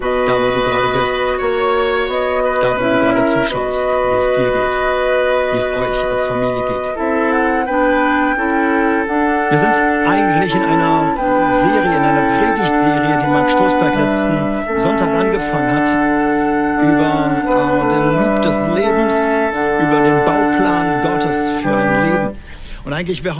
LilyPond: <<
  \new Staff \with { instrumentName = "flute" } { \time 4/4 \tempo 4 = 86 dis''2 cis''4 dis''4 | e''4 dis''2.~ | dis''2 e''8 fis''8 g''4~ | g''4 fis''4. g''8 a''4 |
g''2 fis''2 | e''2 fis''2~ | fis''2 e''2 | fis''2. b'4 | }
  \new Staff \with { instrumentName = "oboe" } { \time 4/4 b'2 cis''4. b'8~ | b'8 ais'8 b'2.~ | b'2 a'4 b'4 | a'1 |
b'4 a'2 b'4~ | b'4 a'2.~ | a'4 b'2 a'4~ | a'2. g'4 | }
  \new Staff \with { instrumentName = "clarinet" } { \time 4/4 fis'1 | e'4 fis'2.~ | fis'2 e'4 d'4 | e'4 d'2 e'4 |
d'4 e'4 d'2~ | d'4 cis'4 d'2~ | d'2. cis'4 | d'1 | }
  \new Staff \with { instrumentName = "bassoon" } { \time 4/4 b,4 b4 ais4 b4 | cis'4 b2.~ | b2 c'4 b4 | cis'4 d'2 cis'4 |
b4 cis'4 d'4 b4 | g4 a4 d2 | d'8 cis'8 b8 a8 g4 a4 | d2. g4 | }
>>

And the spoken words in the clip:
da wo du gerade bist, da wo du gerade zuschaust, wie es dir geht, wie es euch als Familie geht. Wir sind eigentlich in einer Serie, in einer Predigtserie, die Mark Stoßberg letzten Sonntag angefangen hat, über äh, den Loop des Lebens, über den Bauplan Gottes für ein Leben. Und eigentlich wäre